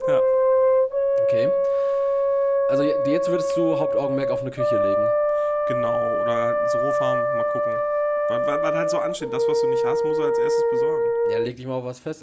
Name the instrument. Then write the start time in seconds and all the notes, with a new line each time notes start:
horn
0.00 C5
0.91 C#5
4.57 D5
9.21 A#4